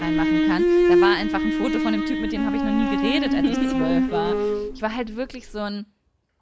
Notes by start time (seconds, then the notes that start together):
0.00 D#4
0.57 F4
1.17 D#4
2.34 C#4
3.51 C4
4.09 G#3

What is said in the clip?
reinmachen kann. Da war einfach ein Foto von dem Typ, mit dem habe ich noch nie geredet, als ich zwölf war. Ich war halt wirklich so ein